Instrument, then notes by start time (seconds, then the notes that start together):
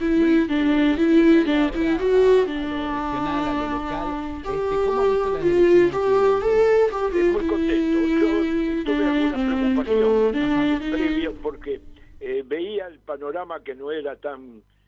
viola
0.00 E4
0.49 D4
0.97 E4
1.45 D4
1.74 E4
1.99 F#4
2.46 D4
4.44 G4
5.41 F4
5.92 G4
6.41 A4
6.91 G4
7.12 F4
7.40 E4
8.85 D4
9.33 C4
9.86 A3
10.33 D4
10.80 D#4